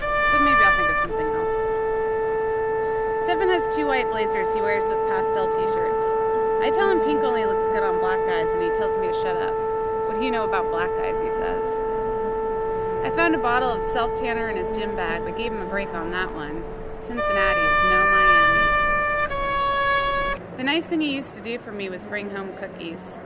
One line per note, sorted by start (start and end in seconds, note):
0.00 1.07 D5
1.09 17.16 A4
17.16 19.29 D5
19.29 20.36 C#5